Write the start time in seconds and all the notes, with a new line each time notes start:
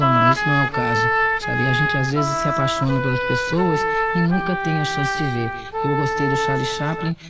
0.00 E4
0.35 G#4
0.72 A4
1.41 G#4
2.14 E4
2.88 B4
3.56 A4
4.30 G4
5.72 A4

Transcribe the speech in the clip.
ou não. Isso não é o caso, sabe? A gente às vezes se apaixona pelas pessoas e nunca tem a chance de ver. Eu gostei do Charlie Chaplin,